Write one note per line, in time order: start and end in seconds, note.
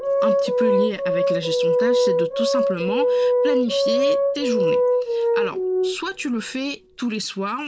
0.00 0.45 C#5
0.45 0.91 B4
0.95 1.41 C#5
1.41 2.30 B4
2.30 2.76 C#5
2.77 3.67 B4
3.67 4.36 C#5
4.38 5.05 B4
5.05 5.51 A#4
5.52 5.98 F#4